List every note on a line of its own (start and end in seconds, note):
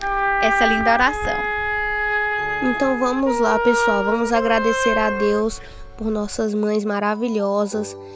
0.00 1.04 G4
1.04 3.22 G#4
3.25 4.33 A#4
4.33 5.42 C5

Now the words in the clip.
essa linda oração. Então vamos lá, pessoal. Vamos agradecer a Deus por nossas mães maravilhosas